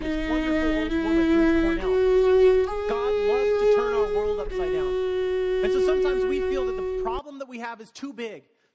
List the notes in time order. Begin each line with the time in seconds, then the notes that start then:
0.01 D#4
0.90 E4
1.81 F#4
2.67 G#4
4.50 F#4